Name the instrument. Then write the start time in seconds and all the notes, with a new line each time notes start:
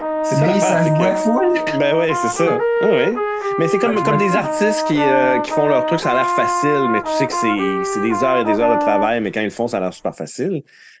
trombone
0.00 D#4
2.08 F4
2.36 G4
2.46 G#4
2.59 A#4
3.15 G#4
3.41 G4
3.94 F4
4.42 D#4
4.95 D4
5.49 D#4
6.02 F4
7.04 D#4
7.31 F4
7.58 G4
8.10 F4
8.45 D#4
8.58 D4